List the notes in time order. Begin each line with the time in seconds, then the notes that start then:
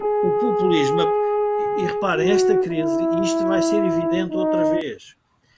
0.00 G#4
2.14 F#4
2.68 E4
4.29 D#4